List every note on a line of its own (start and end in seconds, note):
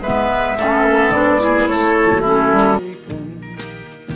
0.00 0.56 G#3
0.00 0.58 B3
0.00 0.57 B4
0.00 1.11 E5
0.57 1.12 A3
0.57 1.12 C#4
0.57 1.41 A4
1.11 1.67 B3
1.11 1.38 D4
1.11 1.66 D5
1.38 2.22 E4
1.38 1.69 G#4
1.66 2.52 A3
1.66 2.21 A4
1.66 2.22 C#5
2.21 2.78 C#4
2.21 2.76 E4
2.21 2.79 A4
2.52 2.79 G3